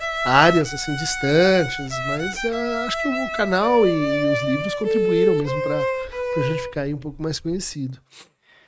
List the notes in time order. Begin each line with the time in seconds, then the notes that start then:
0.00 E5
0.64 F#5
1.90 E5
2.19 F#5
2.35 G5
2.52 E5
3.61 D5
4.84 A4
5.45 C5
6.11 B4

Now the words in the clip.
Áreas assim distantes, mas ah, acho que o canal e, e os livros contribuíram mesmo para a gente ficar aí um pouco mais conhecido.